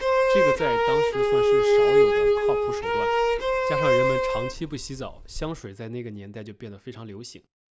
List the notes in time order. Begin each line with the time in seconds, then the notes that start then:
0.00 C5
0.58 A#4
1.12 G#4
2.81 A#4
3.40 C5